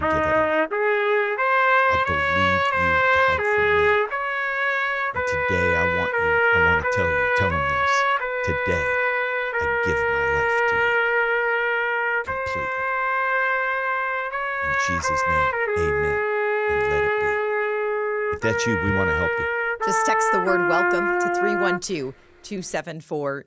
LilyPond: \new Staff \with { instrumentName = "trumpet" } { \time 4/4 \tempo 4 = 88 dis'4 gis'4 c''4 cis''4 | c''4 gis'4 cis''4. b'8~ | b'4 ais'4 b'4 cis''4 | b'2 ais'2~ |
ais'2 c''2~ | c''4 cis''4 c''8. ais'16 gis'4~ | gis'2. ais'4~ | ais'4 a'4 f'2 | }